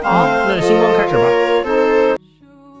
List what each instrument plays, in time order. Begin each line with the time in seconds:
0.00 bassoon A3, saxophone C4, viola C5, clarinet F5
0.54 bassoon F3, saxophone F4, viola A4, clarinet D#5
1.08 bassoon A#3, viola A#4, clarinet C#5
1.63 bassoon C4, saxophone D#4, viola A4, clarinet C5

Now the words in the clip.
好，那星光开始吧。